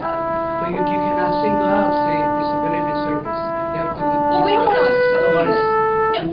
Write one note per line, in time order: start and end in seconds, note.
0.00 0.72 E4
0.75 3.24 D4
3.24 3.96 E4
3.96 4.69 D4
4.71 5.43 B4
5.44 6.17 A4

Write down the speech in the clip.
of. But you, you cannot single out, say, disability service. You have to. Well, we don't want to Otherwise- no,